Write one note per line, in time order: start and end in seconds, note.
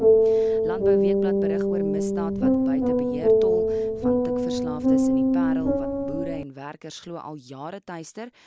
0.00 0.79 A3
0.79 2.41 G3
2.41 2.81 C4
2.81 3.22 B3
3.22 4.02 A3
4.02 4.83 B3
4.83 5.64 C4
5.65 6.43 C#4